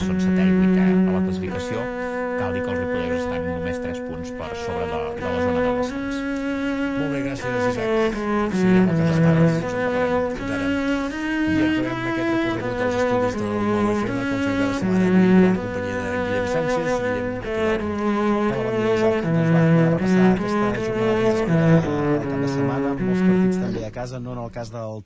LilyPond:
\new Staff \with { instrumentName = "cello" } { \time 4/4 \tempo 4 = 81 fis2 b2~ | b2 ais4 b4 | cis'2 b8 a8 gis8 fis8 | e4 b4 cis'4 dis'4 |
e'4 b4 gis4 cis'4 | fis4 b2~ b8 a8 | gis4 a4 e4 fis8 gis8 | a4 e8 d8 cis4 fis4 | }